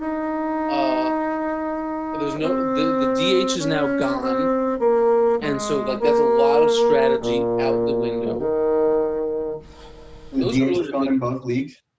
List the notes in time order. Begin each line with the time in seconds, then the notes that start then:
0.00 D#4
2.42 C4
3.58 C#4
4.21 C4
4.79 A#3
5.41 G#3
5.99 A#3
7.20 A#2
8.38 D#3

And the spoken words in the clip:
Uh, there's no the the DH is now gone, and so like that's a lot of strategy out the window. The Those are really gone in both leagues.